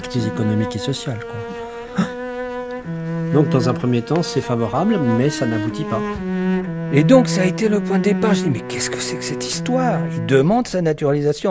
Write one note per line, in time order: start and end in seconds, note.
0.00 0.94 B3
0.94 1.87 A#3
1.87 2.83 B3
2.84 3.80 E3
3.82 4.75 A#3
4.75 5.23 B3
5.24 5.69 D#4
5.69 6.16 G#3
6.16 6.64 F#3
6.65 7.61 E3
7.64 8.55 F#3
8.55 9.51 B2
9.53 10.48 E3